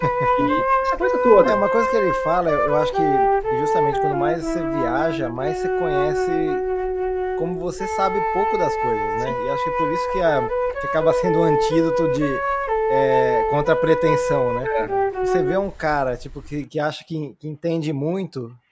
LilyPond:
\new Staff \with { instrumentName = "flute" } { \time 4/4 \tempo 4 = 123 b'4 c''4 b'4 c''4~ | c''4 d''8 b'8 g'4 a'4 | g'8 f'8 e'2 fis'4~ | fis'1 |
a'2. b'4~ | b'4 a'8 b'8 cis''8 b'8 a'4 | b'4 cis''4 a'2 | b'2 a'8 g'8 fis'4 | }